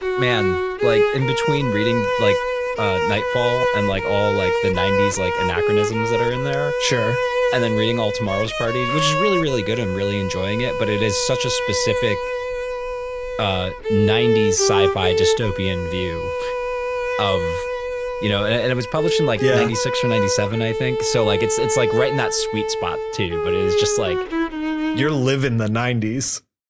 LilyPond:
\new Staff \with { instrumentName = "violin" } { \time 4/4 \tempo 4 = 76 fis'4 gis'8 ais'8 b'4. ais'8 | b'4 ais'4 b'8 ais'8 gis'8 ais'8 | b'2~ b'8 cis''16 dis''16 cis''4 | b'1~ |
b'4. a'4 g'8 a'8 b'8~ | b'1 | a'8 gis'8 b'4 a'2~ | a'4. gis'4 fis'16 e'16 dis'4 | }